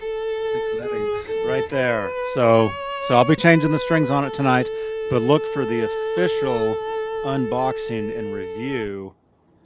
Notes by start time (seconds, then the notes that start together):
0.00 A4
0.82 G#4
1.27 A4
1.70 B4
2.53 C#5
3.38 B4
4.21 A4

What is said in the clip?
The Glarrys. right there. So so I'll be changing the strings on it tonight, but look for the official unboxing and review